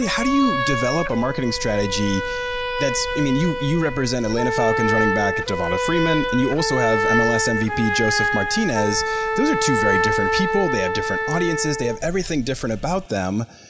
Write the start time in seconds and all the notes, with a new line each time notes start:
0.00 C#5
1.11 B4
4.36 A4
5.46 B4
6.57 A4
7.67 G#4
8.74 A4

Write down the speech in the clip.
How do you develop a marketing strategy? That's, I mean, you you represent Atlanta Falcons running back at Devonta Freeman, and you also have MLS MVP Josef Martinez. Those are two very different people. They have different audiences. They have everything different about them